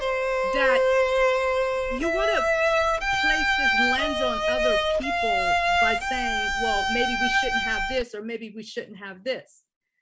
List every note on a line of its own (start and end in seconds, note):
0.00 2.00 C5
2.01 3.00 E5
3.00 3.98 G5
3.98 4.98 D#5
5.02 6.00 F5
6.00 8.00 G5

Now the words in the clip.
that you want to place this lens on other people by saying, well, maybe we shouldn't have this or maybe we shouldn't have this.